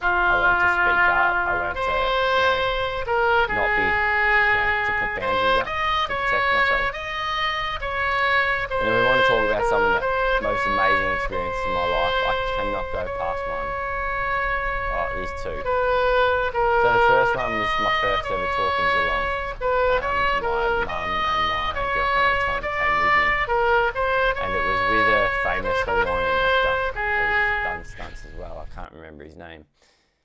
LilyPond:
\new Staff \with { instrumentName = "oboe" } { \time 4/4 \tempo 4 = 69 f'2 c''4. ais'8 | gis'2 c''8 dis''8 cis''4 | dis''4 cis''4 c''4 ais'8 c''8 | cis''4 c''2 cis''4~ |
cis''2 b'4 ais'4 | dis''4 cis''4. b'8 cis''8 ais'8 | dis''4 cis''4 d''4 ais'8 c''8 | cis''4. c''16 ais'16 c''4 gis'4 | }